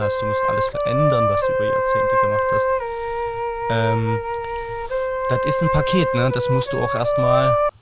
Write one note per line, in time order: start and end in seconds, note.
0.00 0.70 C5
0.72 1.41 D5
1.41 2.79 C5
2.79 4.88 A#4
4.89 6.29 C5
6.29 6.63 B4
6.65 7.00 C#5
7.03 7.69 D5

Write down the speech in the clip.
hast. Du musst alles verändern, was du über Jahrzehnte gemacht hast. Ähm, das ist ein Paket, ne? Das musst du auch erstmal,